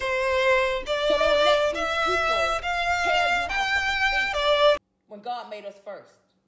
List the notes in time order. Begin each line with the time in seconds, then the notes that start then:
0.00 C5
0.86 D5
1.74 E5
2.62 F5
3.48 G5
4.33 D5